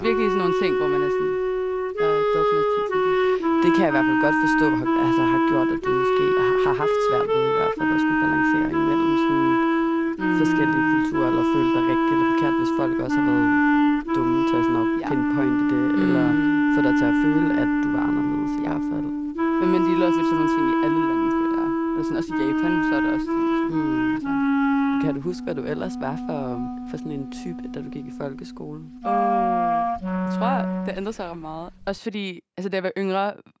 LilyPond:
\new Staff \with { instrumentName = "clarinet" } { \time 4/4 \tempo 4 = 62 fis'2 gis'4 fis'8 e'8 | dis'4 e'4 fis'4 gis'8 a'8 | dis'4 e'4. dis'4 e'8~ | e'4. d'4 e'4 d'8~ |
d'1 | e'2. dis'4 | e'8 dis'8 cis'4 b2~ | b2 ais4 fis4 | }